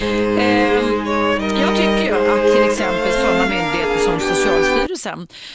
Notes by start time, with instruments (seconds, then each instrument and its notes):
0.00 cello G#2, viola D#4, violin G#4 C5
0.69 cello G#3
1.05 violin C#5
1.36 cello G3, violin A#4 D#5
2.07 cello G#3, violin G#4 C5
2.76 cello A3, violin C5 F5
3.14 viola C4
3.48 cello A#3, viola D4, violin A#4
3.83 violin G#4
4.18 cello B3, violin G4 G5